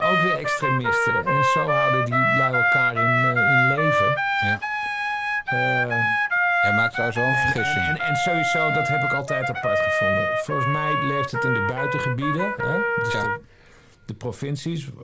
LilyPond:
\new Staff \with { instrumentName = "trumpet" } { \time 4/4 \tempo 4 = 143 dis''4 d''8 c''8 ais'4 c''4 | d''4 e''4 f''4 e''4 | f''4 d''4 g''4 gis''4~ | gis''4 g''4 gis''4 f''4~ |
f''8 fis''8 gis''4 fis''4 f''4~ | f''2 dis''8 f''16 fis''16 dis''4~ | dis''4 cis''2 ais'4 | b'4 cis''8 b'8 ais'2 | }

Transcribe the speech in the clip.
ook weer extremisten. En zo houden die lui elkaar in, eh, in leven. Ja. Eh, Jij maakt trouwens wel een en, vergissing. en, en, en sowieso, dat heb ik altijd apart gevonden. Volgens mij leeft het in de buitengebieden. Hè? Dus Ja. de, de provincies,